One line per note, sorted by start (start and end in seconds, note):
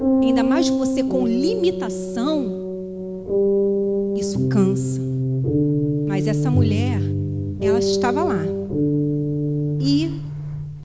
0.00 1.08 C4
1.08 3.26 F#3
3.28 4.35 G3
4.35 5.44 C3
5.46 6.53 D3
6.53 7.60 G2
7.60 8.69 G3
8.72 9.81 D3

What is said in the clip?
ainda mais você com limitação, isso cansa. Mas essa mulher, ela estava lá. E